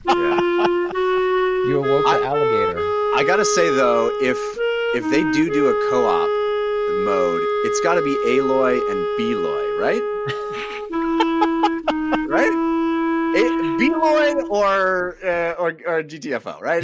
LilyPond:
\new Staff \with { instrumentName = "clarinet" } { \time 4/4 \tempo 4 = 132 f'2 fis'2 | gis'4 a'4 gis'2~ | gis'2 ais'4 dis'4 | gis'1~ |
gis'1~ | gis'1 | e'2 dis'4 e'4~ | e'1 | }